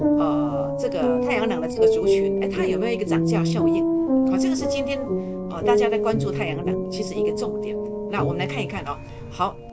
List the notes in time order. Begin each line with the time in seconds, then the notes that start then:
0.00 D4
0.49 C#4
1.00 B3
1.76 A3
2.03 G3
2.55 F#3
3.06 E3
3.58 E4
4.07 C4
4.60 C#4
5.07 F#3
5.61 G#3
6.13 C#3
6.64 F#3
7.14 G#3
8.18 C#3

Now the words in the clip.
呃，这个太阳能的这个族群，哎，它有没有一个涨价效应？好，这个是今天呃大家在关注太阳能，其实一个重点。那我们来看一看哦。好，